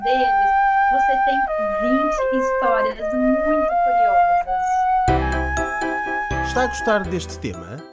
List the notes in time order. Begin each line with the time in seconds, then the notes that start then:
0.00 G5
1.47 D#5
2.18 C5
2.98 D#5
3.69 F5
4.45 F#5
5.19 G#5